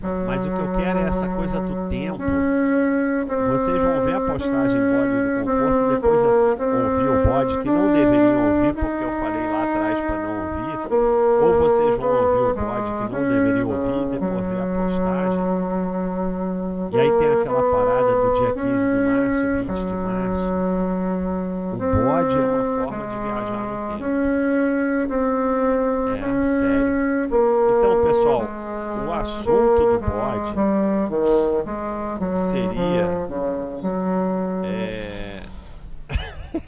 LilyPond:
\new Staff \with { instrumentName = "bassoon" } { \time 4/4 \tempo 4 = 55 fis2 cis'4 c'4 | cis'4 c'8 ais8 c'4 d'4 | dis'2 ais4 b8 gis8 | cis'8 cis8 fis2~ fis8 ais8 |
b4 cis'4 fis2 | c'4 gis4 cis'4 c'4 | cis'4 ais4 gis4 ais8 gis8 | g8 dis8 gis8 fis8 f8 cis8 fis4 | }